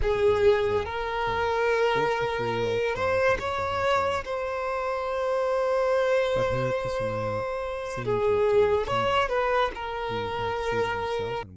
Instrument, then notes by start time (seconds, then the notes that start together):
violin
0.02 G#4
0.85 A#4
2.95 C5
3.39 C#5
4.24 C5
8.04 G#4
8.87 C#5
9.28 B4
9.74 A#4